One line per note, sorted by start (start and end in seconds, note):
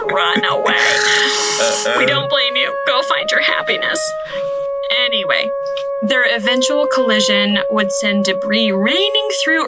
0.00 2.14 G#4
2.14 3.19 C#5
3.19 4.27 D#5
4.29 6.41 C#5
6.41 7.49 C5
7.50 9.64 C#5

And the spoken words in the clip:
run away. we don't blame you. Go find your happiness. Anyway, their eventual collision would send debris raining through